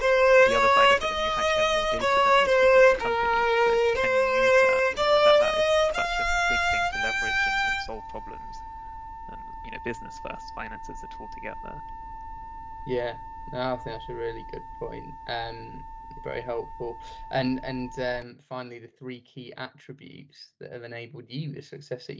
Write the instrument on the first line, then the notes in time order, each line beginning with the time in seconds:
violin
0.00 C5
0.49 C#5
1.00 D#5
2.00 C#5
2.46 C5
2.99 A#4
3.95 C5
4.97 D5
5.41 D#5
5.94 F5
6.91 G5
7.89 A5